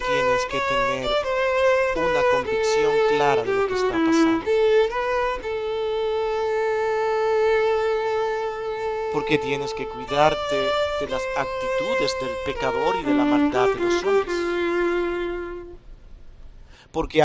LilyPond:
\new Staff \with { instrumentName = "violin" } { \time 4/4 \tempo 4 = 122 b'4 cis''4 d''8 c''4. | b'4 a'2 g'8 fis'8 | e'4 a'4 b'4 a'4~ | a'1~ |
a'1~ | a'8 d''2 c''4.~ | c''4. ais'4 d'4 g'8 | f'8 g'8 f'2. | }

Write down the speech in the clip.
tienes que tener una convicción clara de lo que está pasando. Porque tienes que cuidarte de las actitudes del pecador y de la maldad de los hombres porque